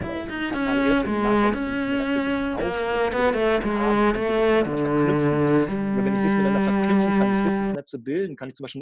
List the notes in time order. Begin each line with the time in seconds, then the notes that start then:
0.02 E4
0.29 D#4
0.53 C#4
1.06 G#3
1.53 C#4
2.61 A#3
3.12 B3
3.33 A3
3.63 G#3
4.14 A3
4.65 D3
5.68 G3